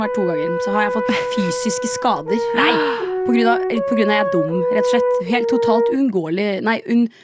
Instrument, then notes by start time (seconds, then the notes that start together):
horn
0.01 B4
2.26 A#4
3.00 F#4
3.74 C#5
4.49 B4
5.26 A#4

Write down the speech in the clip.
har vært to ganger, så har jeg fått fysiske skader. Nei! På grunn av, på grunn av jeg er dum, rett og slett. Helt totalt uunngåelig Nei, un,